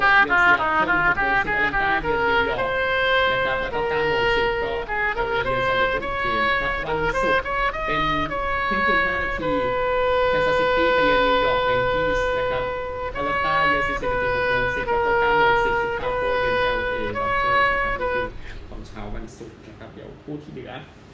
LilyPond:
\new Staff \with { instrumentName = "oboe" } { \time 4/4 \tempo 4 = 105 g'8 f'8 dis'8 f'8 g'8 gis'8 g'8 ais'8~ | ais'8 c''2 ais'4.~ | ais'8 gis'8 ais'8 c''4 cis''4. | ais'8 c''8 cis''8 dis''4 cis''4.~ |
cis''8 b'2.~ b'8~ | b'2. cis''4~ | cis''8 b'4. ais'2 | b'2 cis''4. b'8 | }